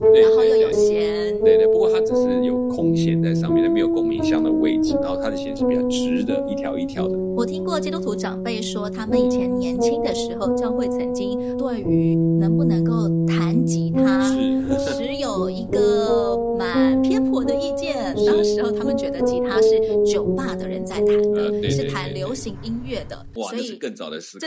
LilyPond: \new Staff \with { instrumentName = "tuba" } { \time 4/4 \tempo 4 = 86 a4 gis4 a4 b4 | e4 e'4 dis'4 cis'4 | b4 cis'4 fis2~ | fis4 b4 ais4 b4~ |
b4 e2. | c'4 cis'4 fis8 gis8 ais4 | c'4 cis'4 gis4 cis'8 b8 | a8 gis8 fis4 gis4 cis4 | }